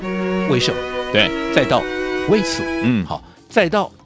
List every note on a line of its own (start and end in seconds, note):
0.00 0.58 F#3
0.00 1.16 F#4
0.00 0.61 A#4
0.00 0.59 C#5
0.58 1.15 B3
0.58 1.18 B4
0.58 1.16 D#5
1.16 1.72 C#4
1.16 1.73 E4
1.16 1.74 A#4
1.16 1.74 E5
1.72 2.30 D#4
1.72 2.30 F#4
1.72 2.88 B4
1.72 2.31 F#5
2.30 2.87 E4
2.30 2.88 E4
2.30 2.88 G#5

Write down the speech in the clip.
威盛，对，再到位数，嗯，好，再到。